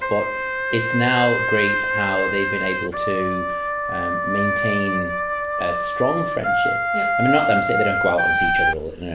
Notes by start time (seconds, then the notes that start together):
0.01 C5
2.92 D5
6.42 F5
8.17 G5